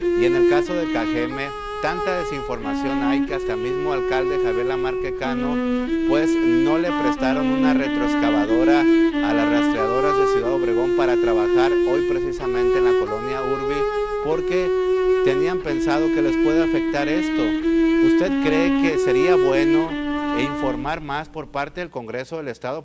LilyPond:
\new Staff \with { instrumentName = "viola" } { \time 4/4 \tempo 4 = 92 f'4 dis'4 gis'2 | cis'4 fis'2. | b4 e'4. d'8 c'4 | d'4 e'4 d'4 g'4 |
f'2. fis'4 | gis'2 fis'2 | e'2 dis'4 e'4 | cis'4 fis'4 e'8 d'4. | }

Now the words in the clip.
Y en el caso de Cajeme, tanta desinformación hay que hasta mismo alcalde Javier Lamarque Cano, pues no le prestaron una retroexcavadora a las rastreadoras de Ciudad Obregón para trabajar hoy precisamente en la colonia Urbi porque tenían pensado que les puede afectar esto. ¿Usted cree que sería bueno informar más por parte del Congreso del Estado?